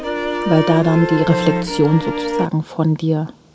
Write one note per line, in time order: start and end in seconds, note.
0.00 0.44 D4
0.00 1.26 F4
0.00 0.81 A#4
0.00 0.82 D5
0.44 0.84 D#4
0.82 1.25 F4
0.82 1.65 A4
0.82 1.63 C5
1.26 1.66 F3
1.26 1.67 D#4
1.66 2.45 A#3
1.66 2.45 D4
1.66 2.45 A#4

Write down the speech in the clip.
weil da dann die Reflexion sozusagen von dir